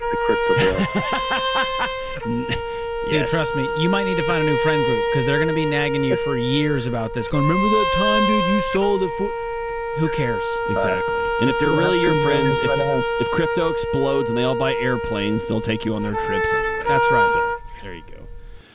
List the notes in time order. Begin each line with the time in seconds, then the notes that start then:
0.00 A#4
0.73 C5
2.20 A#4
7.32 C5
8.80 A#4
16.12 A4
16.85 A#4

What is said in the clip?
the crypto bro. Dude, trust me, you might need to find a new friend group because they're going to be nagging you for years about this. Going, remember that time, dude? You sold it for. Who cares? Exactly. And if they're really your friends, if right if crypto explodes and they all buy airplanes, they'll take you on their trips anyway. That's right. So there you go.